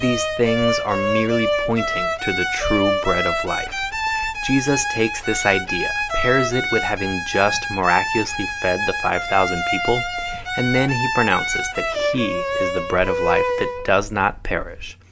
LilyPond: \new Staff \with { instrumentName = "violin" } { \time 4/4 \tempo 4 = 138 dis''4 d''4 cis''4 d''4 | e''4 fis''4 d''4 e''4 | fis''8 g''8 a''4 gis''2 | fis''4 gis''4 e''4 fis''4 |
gis''2 a''4 gis''4~ | gis''4 f''2. | fis''4 a''4 fis''4 e''8 d''8 | cis''2 b'2 | }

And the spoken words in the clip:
these things are merely pointing to the true bread of life. Jesus takes this idea, pairs it with having just miraculously fed the 5,000 people, and then he pronounces that he is the bread of life that does not perish